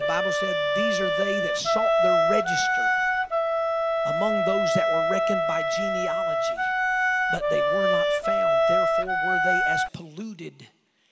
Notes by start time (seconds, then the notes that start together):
0.00 D5
1.64 E5
2.44 F#5
3.30 E5
6.56 F#5
7.39 D5
8.22 E5
9.06 F#5